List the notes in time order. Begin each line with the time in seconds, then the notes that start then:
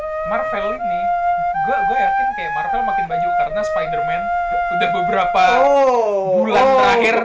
0.00 D#5
0.77 F5
1.53 G5
2.30 G#5
2.68 G5
3.09 F5
3.48 D#5
3.84 F5